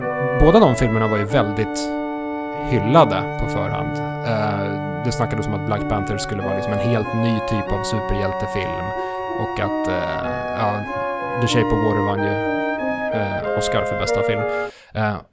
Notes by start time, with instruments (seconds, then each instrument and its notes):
0.00 tuba B3, trombone F#4, horn B4, trumpet D5
0.62 tuba C#4, trombone E4, horn A4, trumpet E5
1.28 tuba D4, trombone D4, trumpet F#5
2.55 tuba D3
5.76 tuba D4, trombone F#4
6.09 tuba C#4
6.39 tuba B3, horn D5, trumpet G#5
7.03 tuba C#4, trombone F4, horn C#5
7.65 tuba F#3, trombone F#4, trumpet A#5
8.95 tuba F#4
9.28 tuba F4
9.57 tuba D#4, horn D#5
9.91 tuba C#4
10.22 tuba B3, trumpet G#5
10.85 tuba C#4, trombone F4, horn C#5
11.19 horn B4
11.47 tuba D4, horn A#4, trumpet A#5
12.13 tuba D#4, trombone D#4, trumpet G5
12.44 tuba D4
12.78 tuba C4, horn D#5, trumpet G#5
13.10 tuba A#3, trumpet G5
13.39 tuba G#3, trombone C5, trumpet F5
14.02 tuba A#3, trombone A#4, horn D5
14.37 trombone G#4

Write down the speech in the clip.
båda de filmerna var ju väldigt hyllade på förhand. Eh, det snackades om att Black Panther skulle vara liksom en helt ny typ av superhjältefilm. Och att, eh, ja, The Shape of Water vann ju eh, Oscar för bästa film. Eh,